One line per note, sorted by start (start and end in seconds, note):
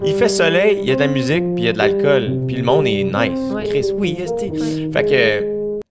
0.00 0.87 G3
0.87 1.32 C4
1.32 1.77 F3
1.79 2.24 G3
2.25 2.67 C3
2.67 3.12 G3
3.14 3.59 C4
3.60 3.80 G#3
3.80 4.02 G3
4.02 4.25 F3
4.25 4.47 A#3
4.48 4.93 D#3
4.94 5.82 G#3